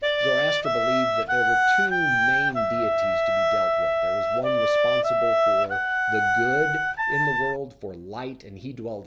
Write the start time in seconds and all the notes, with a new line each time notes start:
0.01 D5
0.63 E5
1.27 F#5
1.89 G5
2.54 E5
4.42 D5
5.03 E5
5.68 F#5
6.96 A5